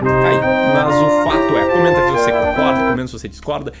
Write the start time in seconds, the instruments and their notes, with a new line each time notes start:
0.00 tuba C3, trombone D#4, horn G4, trumpet C5
0.42 tuba C4, horn C5, trumpet G5
0.85 tuba D4, trombone F4, horn D5, trumpet A#5
1.29 tuba E4, trombone G4, horn C#5
1.50 horn C5
1.69 tuba F4, trumpet A5
1.93 trombone F4
2.12 tuba A#3, horn D5, trumpet G5
2.32 trombone E4
2.43 trombone D4
2.55 tuba C4, trombone E4, horn C5
2.76 horn A#4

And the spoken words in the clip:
cair. Mas o fato é, comenta aqui se você concorda, comenta se você discorda.